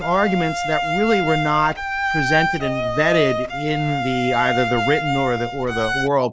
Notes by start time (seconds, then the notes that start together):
0.00 F5
1.76 G5
2.60 D#5
3.49 F5
5.66 F#5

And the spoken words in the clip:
arguments that really were not presented and vetted in the either the written or the or the oral